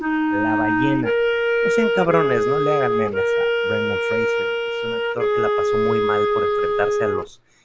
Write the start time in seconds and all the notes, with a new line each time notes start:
0.00 D#4
1.03 A#4
2.07 G#4
3.12 A#4
5.17 G#4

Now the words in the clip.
la ballena. No sean cabrones, no le hagan memes a Brendan Fraser. Es un actor que la pasó muy mal por enfrentarse a los